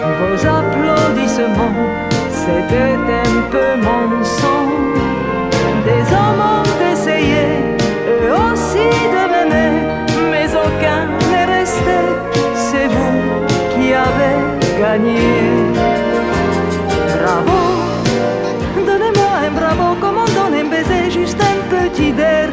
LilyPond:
<<
  \new Staff \with { instrumentName = "trumpet" } { \time 4/4 \tempo 4 = 103 dis''4 f''4 g''4 f''4 | g''4 f''4 dis''4 d''4 | c''2 ais'2 | dis''2. f''4 |
g''2 gis''4 f''4~ | f''4 cis''4 dis''4 f''4~ | f''4 dis''8 cis''8 c''8 cis''8 c''4~ | c''4 ais'4 gis'4 g'4 | }
  \new Staff \with { instrumentName = "horn" } { \time 4/4 ais'1~ | ais'2~ ais'8 c''4 ais'8~ | ais'4 a'4 f'4 g'4~ | g'2 ais'2~ |
ais'2 c''4 gis'8 ais'8 | c''4 ais'4. gis'4. | cis''8 c''8 ais'8 gis'8 g'4 gis'4~ | gis'4. g'4 f'16 dis'16 d'4 | }
  \new Staff \with { instrumentName = "trombone" } { \time 4/4 g'4 d'4 dis'4 d'4 | dis'4 f'4 g'8 f'4. | g'4 f'8 dis'8 d'4 dis'4 | ais2 g'4 f'4 |
dis'2. cis'4 | c'4 f'4 dis'4 cis'8 dis'8 | f'4 ais4 dis'2~ | dis'4.~ dis'16 cis'16 c'8 d'16 c'16 b4 | }
  \new Staff \with { instrumentName = "tuba" } { \time 4/4 dis'4 g4 c'4 ais4 | dis'4 d'4 g8 a8 ais4 | dis4 f4 ais,4 dis4~ | dis2 dis'4 d'4 |
dis'4 dis4 gis4 cis'4 | a4 ais4 c'4 cis'8 c'8 | ais8 gis8 g8 f8 dis4 gis4~ | gis4 dis4 f4 g4 | }
>>